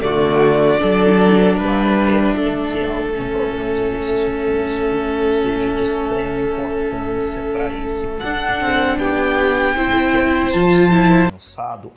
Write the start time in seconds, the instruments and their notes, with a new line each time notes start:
0.00 cello D3, viola A3, violin F#4 D5
0.79 cello F#3, viola D4, violin A4
1.57 cello G3, violin B4 E5
2.36 cello A3, violin A4
3.14 viola C#4
8.19 cello D4, viola D4, violin F#5
8.61 cello C4
8.97 cello B3, violin G4 G5
9.75 cello C4, viola E4, violin C5
10.52 cello F3, viola F4, violin A5
10.92 viola E4